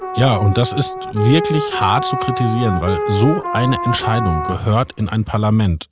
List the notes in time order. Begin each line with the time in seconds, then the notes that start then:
0.00 F#4
1.14 G#4
1.71 F#4
2.84 G#4
3.42 F4
4.01 F#4